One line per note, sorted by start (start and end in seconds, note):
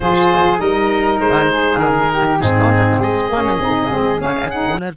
0.00 0.58 F3
0.00 0.57 F4
0.00 0.60 G#4
0.00 0.59 C5
0.57 1.19 G3
0.57 2.37 D#4
0.57 1.51 A#4
0.57 1.19 D#5
1.19 1.78 G#3
1.19 1.79 C5
1.51 2.11 G#4
1.78 2.38 D#3
1.78 2.39 A#4
2.13 2.41 G4
2.39 2.99 G#2
2.39 3.30 C4
2.39 2.99 D#4
2.39 2.99 G#4
2.99 3.29 G#3
2.99 4.79 G#4
2.99 4.21 D#5
3.29 3.59 A#3
3.29 3.61 C#4
3.60 3.90 C4
3.60 3.90 D#4
3.90 4.18 G#3
3.90 4.17 C4
4.17 4.47 C#4
4.17 4.78 C#4
4.17 4.50 F5
4.50 4.79 D#4
4.50 4.79 F#5